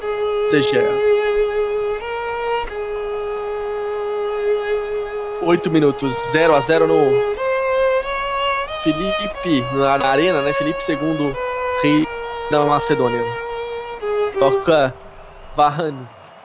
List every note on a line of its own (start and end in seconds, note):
0.00 2.00 G#4
2.00 2.67 A#4
2.68 6.02 G#4
6.02 6.68 A#4
6.72 7.36 G#4
7.36 8.02 C5
8.02 8.67 C#5
8.67 9.33 D#5
9.34 11.33 C#5
11.33 12.00 B4
12.02 14.00 A#4
14.00 14.33 G#4
14.34 14.67 G4